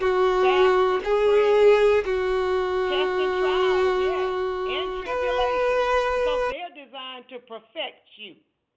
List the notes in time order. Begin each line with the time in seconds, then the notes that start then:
0.00 F#4
1.04 G#4
2.05 F#4
5.06 B4